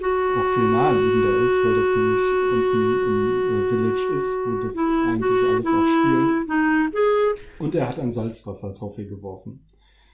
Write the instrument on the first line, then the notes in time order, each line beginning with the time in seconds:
clarinet
0.00 F#4
4.74 E4
5.18 F#4
5.62 E4
6.45 D#4
6.92 G#4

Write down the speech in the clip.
auch viel naheliegender ist, weil das nämlich unten im äh, Village ist, wo das eigentlich alles auch spielt. Und er hat ein Salzwasser-Toffee geworfen.